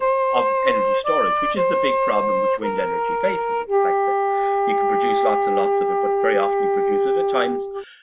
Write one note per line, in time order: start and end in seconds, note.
0.00 1.03 C5
1.03 1.55 D5
1.55 2.60 C5
2.61 3.65 A#4
3.65 7.83 G4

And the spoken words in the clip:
of energy storage, which is the big problem which wind energy faces. It's the fact that you can produce lots and lots of it, but very often you produce it at times